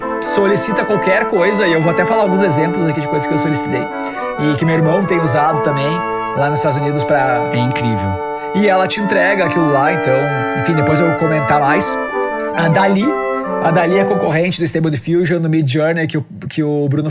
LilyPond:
<<
  \new Staff \with { instrumentName = "trumpet" } { \time 4/4 \tempo 4 = 134 a'2. e''4~ | e''4 fis''2.~ | fis''2~ fis''16 e''8 d''8 cis''8 d''16~ | d''16 cis''2 fis''4.~ fis''16~ |
fis''1 | a''2 g''2 | f''4 e''4 d''2 | g''8 f''8 e''4 d''2 | }
  \new Staff \with { instrumentName = "saxophone" } { \time 4/4 e'2 a'4 b'4 | a'1~ | a'4~ a'16 d''8 cis''8 b'8 a'8 gis'8.~ | gis'16 a'2.~ a'8.~ |
a'1~ | a'4 d''4 e''2 | d''4 cis''4 a'4 g'8 a'8 | b'4 g'4 a'4 g'4 | }
  \new Staff \with { instrumentName = "trombone" } { \time 4/4 c'8 d'8 e'8 d'8 e'4 d'4 | cis'4 d'2.~ | d'8. e'8 fis'4 b4 e'8.~ | e'2~ e'16 d'4.~ d'16~ |
d'1 | e'4 f'4 ais'4 a'4~ | a'2 f'8 e'8 d'4~ | d'4 c'2 b4 | }
  \new Staff \with { instrumentName = "bassoon" } { \time 4/4 a8 b8 c'8 b8 c'8 a8 gis4 | a4 d2~ d16 d'8.~ | d'8. cis'8 b8 a8 gis8 fis8 e8.~ | e16 a4 a,4 d4.~ d16~ |
d1 | cis'4 d'2 cis'4 | d'4 a4 d'8 c'8 b8 a8 | g4 c'4 fis4 g4 | }
>>